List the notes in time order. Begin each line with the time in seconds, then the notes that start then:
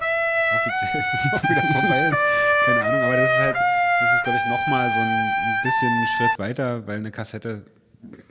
0.00 E5
0.69 F#5
1.42 G5
2.11 D5
2.82 D#5
3.54 F5
4.25 G5
5.65 A5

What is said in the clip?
offiziell auch wieder vorbei ist. Keine Ahnung. Aber das ist halt, das ist, glaube ich, nochmal so ein bisschen Schritt weiter, weil eine Kassette